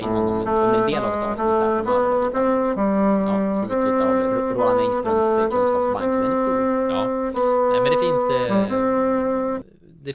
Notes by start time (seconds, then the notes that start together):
0.01 A2
0.45 A3
0.90 G#3
1.37 A3
1.84 B3
2.33 C4
2.75 G3
3.68 C4
4.57 B3
5.03 A3
5.49 B3
5.99 C4
7.33 B3
8.48 G3
8.68 C4